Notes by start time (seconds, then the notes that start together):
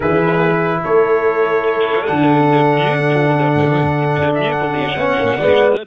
0.00 E3 E4 G#4 B4
0.83 A3 A4 C#5
2.06 D3 D4 F#5
4.15 D4
4.34 E5
4.50 F#5
4.78 C#4
4.97 B3 C#4 C#5
5.18 A#3
5.37 G#3 B3 D5